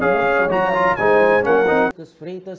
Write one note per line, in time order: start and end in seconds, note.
0.00 0.49 C#4
0.00 0.48 G#4
0.00 0.96 C#5
0.00 0.48 F5
0.49 0.97 F#3
0.49 0.73 F#4
0.49 0.96 A#5
0.74 0.98 F4
0.96 1.46 G#3
0.96 1.41 D#4
0.96 1.45 C5
0.96 1.44 G#5
1.41 1.70 A#3
1.41 1.65 C#4
1.41 1.91 A#4
1.41 1.91 F#5
1.67 1.91 C4
1.67 1.91 D#4